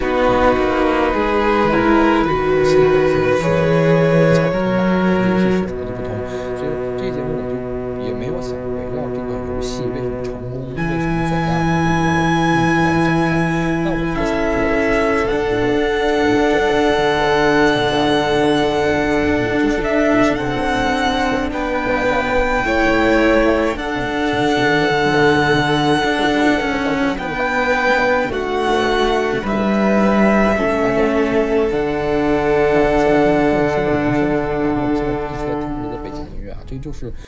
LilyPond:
<<
  \new Staff \with { instrumentName = "violin" } { \time 4/4 \tempo 4 = 53 b'2. cis''4~ | cis''4 dis''2.~ | dis''4. gis''2~ gis''8~ | gis''8 e''4 fis''2~ fis''8~ |
fis''4. e''8 fis''4 g''4~ | g''4 fis''2. | g''4 fis''4 e''2 | fis''1 | }
  \new Staff \with { instrumentName = "violin" } { \time 4/4 fis'4 gis'8 ais'8 b'2 | ais'4 b'2.~ | b'1~ | b'8 a'2.~ a'8~ |
a'2. b'4 | cis''4 a'2. | b'4 fis'4 b'4 a'4~ | a'1 | }
  \new Staff \with { instrumentName = "viola" } { \time 4/4 dis'4. e'8 fis'4 gis'4 | fis'1~ | fis'4. e'2~ e'8~ | e'4. d'2~ d'8~ |
d'1 | e'4 d'2.~ | d'2. cis'4 | d'1 | }
  \new Staff \with { instrumentName = "cello" } { \time 4/4 b8 ais8 gis4 dis4 e4 | fis4 b,2.~ | b,4. e2~ e8~ | e8 cis'4 d'4. d4~ |
d4 d'4 c'4 b4 | a4 d'4 d4 d'8 cis'8 | b4 a4 g4 a4 | d1 | }
>>